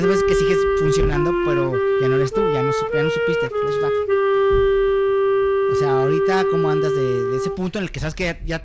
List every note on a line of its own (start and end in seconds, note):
0.00 1.12 G4
1.12 1.70 F4
1.70 2.28 G4
2.31 2.89 A4
2.89 3.48 A#4
3.50 4.06 G#4
4.06 7.59 G4